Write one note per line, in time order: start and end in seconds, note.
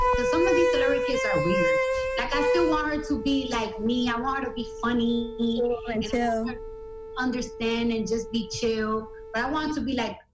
0.01 1.12 B4
1.12 2.27 C5
2.30 2.85 B4
2.85 9.71 A4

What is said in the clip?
because some of these celebrity kids are weird. Like I still want her to be like me. I want her to be funny and chill. Understand and just be chill. But I want to be like